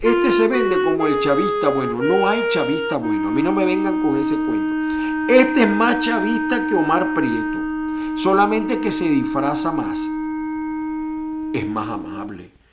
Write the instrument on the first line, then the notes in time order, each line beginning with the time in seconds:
clarinet
0.03 F4
0.50 F#4
0.97 G#4
1.98 A#4
2.99 D#4